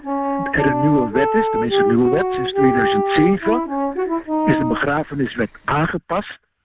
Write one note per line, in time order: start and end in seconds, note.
0.00 0.54 C#4
0.54 1.10 D4
1.10 1.67 A4
1.67 1.95 G4
1.97 2.51 F#4
2.51 3.36 G4
3.39 3.66 E4
3.66 3.94 C#4
3.95 4.06 F#4
4.06 4.20 E4
4.25 4.81 D#4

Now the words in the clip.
er een nieuwe wet is. Tenminste, een nieuwe wet. Sinds 2007 is de begrafeniswet aangepast.